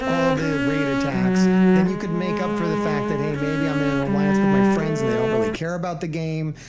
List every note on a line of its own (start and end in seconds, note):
0.00 0.37 C4
0.40 1.13 C#4
1.13 1.86 F#3
1.86 3.34 G#3
3.34 4.06 C#4
4.06 4.79 G3
4.79 5.53 A3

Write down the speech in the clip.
all the raid attacks, then you could make up for the fact that hey, maybe I'm in an alliance with my friends and they don't really care about the game,